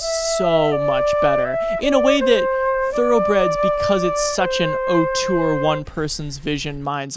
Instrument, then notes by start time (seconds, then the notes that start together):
flute
0.00 E5
0.71 D5
1.44 E5
1.82 D5
2.20 C5
2.91 D5
4.38 C5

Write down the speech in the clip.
so much better in a way that Thoroughbreds, because it's such an auteur, one person's vision, mind's